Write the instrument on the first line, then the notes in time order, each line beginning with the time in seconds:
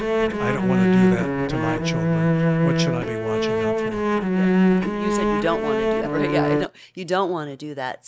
cello
0.00 A3
0.31 G#3
0.58 F#3
1.20 C#3
1.50 D#3
1.80 E3
3.04 A3
3.92 G#3
4.21 F#3
4.84 G#3
5.44 A3
6.04 D3